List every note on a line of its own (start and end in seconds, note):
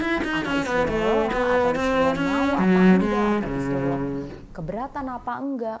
0.00 0.21 E4
0.24 0.45 D#4
0.45 0.66 C#4
0.66 0.87 B3
0.88 1.30 A3
1.33 1.75 B3
1.75 2.15 C4
2.15 2.58 C#4
2.58 3.00 F#3
3.00 3.43 G#3
3.44 4.29 C#3